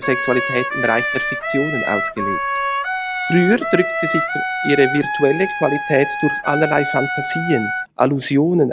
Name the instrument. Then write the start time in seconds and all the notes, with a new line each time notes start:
trumpet
0.02 C#5
0.69 D5
1.41 E5
2.16 C#5
2.83 F#5
3.60 E5
4.28 F#5
5.00 G#5
6.43 F#5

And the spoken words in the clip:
Sexualität im Reich der Fiktionen ausgelebt. Früher drückte sich ihre virtuelle Qualität durch allerlei Fantasien, Allusionen